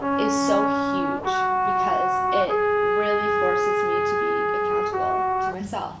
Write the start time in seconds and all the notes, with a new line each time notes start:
0.00 C#4
1.25 F#4
2.49 G#4
4.92 F#4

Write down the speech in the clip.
is so huge because it really forces me to be accountable to myself.